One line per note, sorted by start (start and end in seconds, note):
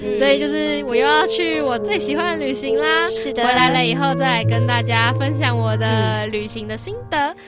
0.00 0.88 G#3
0.90 1.76 A3
1.76 2.64 G#3
2.64 3.53 A3
3.55 4.42 E3
4.42 6.18 A2